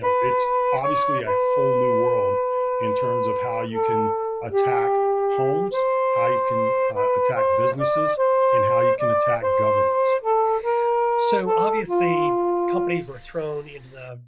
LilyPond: \new Staff \with { instrumentName = "saxophone" } { \time 4/4 \tempo 4 = 147 b'2 cis''4 b'4~ | b'1~ | b'4 a'2 g'4~ | g'2 c''2~ |
c''4 b'4 c''4 d''4 | c''2 d''4 c''4~ | c''4 a'4 ais'2 | a'4 f'2. | }